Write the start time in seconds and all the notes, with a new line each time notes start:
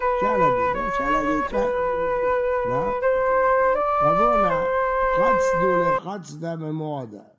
0.00 B4
0.74 C#5
1.51 B4
3.01 C5
3.75 D5
4.49 C5